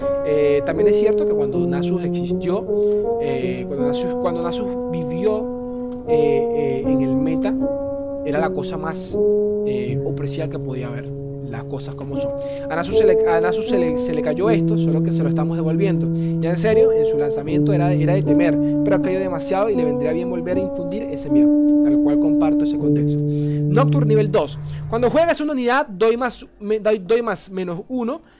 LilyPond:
\new Staff \with { instrumentName = "tuba" } { \time 4/4 \tempo 4 = 79 cis'4 gis4 f4 fis8 gis8 | ais8 fis8 b2. | ais4 c'4 cis'4 fis4 | gis4 cis2. |
cis'4 a4 b4 e4~ | e2 a4 d4 | d'4 cis'4 b4 cis'4 | d'2 d2 | }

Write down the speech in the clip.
Eh, también es cierto que cuando Nasus existió, eh, cuando, Nasus, cuando Nasus vivió eh, en el meta, era la cosa más opresiva que podía haber. Las cosas como son. A Nasus, se le, se, le, cayó esto, solo que se lo estamos devolviendo. Ya en serio, en su lanzamiento era, era de temer, pero cayó demasiado y le vendría bien volver a infundir ese miedo tal cual comparto ese contexto. Nocturne nivel 2. Cuando juegas una unidad, doy más, doy, más menos 1